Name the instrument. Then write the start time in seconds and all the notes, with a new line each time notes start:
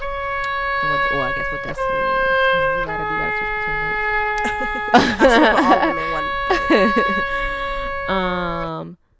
oboe
0.00 C#5
1.76 C5
2.86 G#4
5.20 C#5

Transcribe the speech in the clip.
And what? Well, I guess what destiny means. Yeah, you're right. I do got to switch between notes. I put all of them in one. But um